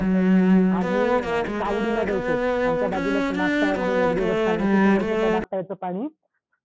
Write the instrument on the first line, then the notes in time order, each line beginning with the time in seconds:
cello
0.00 F#3
0.81 B3
1.23 A#3
1.47 G#3
1.65 A#3
2.09 B3
2.94 C#4
3.34 D4
3.75 B3
4.18 A3
4.59 G3
5.00 A3